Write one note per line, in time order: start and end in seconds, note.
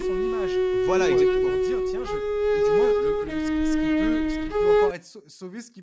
0.00 2.04 F#4
2.04 3.27 G#4
3.27 4.49 D#4
4.50 4.91 G#4